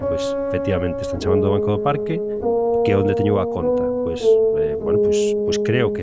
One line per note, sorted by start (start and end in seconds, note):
0.00 1.20 C#4
1.20 2.40 G#3
2.42 3.59 A#3
3.59 4.19 B3
4.20 4.80 A3
4.80 6.00 G#3